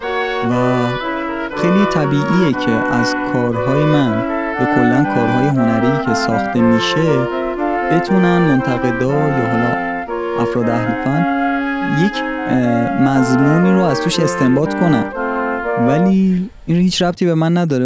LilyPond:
<<
  \new Staff \with { instrumentName = "flute" } { \time 4/4 \tempo 4 = 119 fis''4 d''4 e''4 d''4 | cis''4 b'2 d''4 | e''4 fis''4 g''4 e''4 | f''4 c''4 d''8 e''8 f''4 |
g''2 f''2 | cis''4 dis''8 f''16 fis''16 f''4 gis''4~ | gis''8 fis''8 f''4. dis''8 cis''4 | c''4 ais'4 c''4 d''4 | }
  \new Staff \with { instrumentName = "oboe" } { \time 4/4 cis''4 b'4. ais'8 b'4 | ais'4 fis'2 b'4~ | b'8 a'4. b'4 g'4 | f'8 g'8 a'4 ais'4 a'4 |
d''4 c''8 g'8 a'2 | ais'4 gis'2.~ | gis'2 f'4. g'8 | a'4 g'4 f'2 | }
  \new Staff \with { instrumentName = "clarinet" } { \time 4/4 fis'2 e'4 fis'4~ | fis'8 e'8 d'2 fis'4 | e'4 d'2 c'4~ | c'4 f'2.~ |
f'4 e'4 c'2 | f'4 dis'4 cis'2 | dis'4 cis'4 c'4 cis'8 dis'8 | f'4 d'4 c'4 ais4 | }
  \new Staff \with { instrumentName = "bassoon" } { \time 4/4 ais4 b8 b,8 cis4 d8 e8 | fis4 b,2 b4 | cis'4 d'4 g4 c'8 ais8 | a8 g8 f4 ais8 c'8 d'8 c'8 |
ais4 c'4 f2 | ais4 c'4 cis'2 | c'4 cis'4 a4 ais4 | f4 g4 a4 ais4 | }
>>